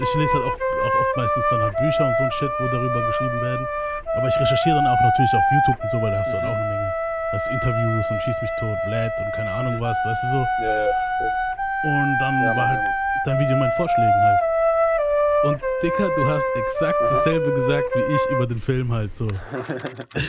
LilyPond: \new Staff \with { instrumentName = "flute" } { \time 4/4 \tempo 4 = 104 b'4 c''4 d''4 e''4 | d''2. e''4 | fis''4 g''4 e''2~ | e''1~ |
e''4 fis''2. | g''2. e''4 | f''4 e''4 d''4 c''4~ | c''4 d''4 b'4 c''4 | }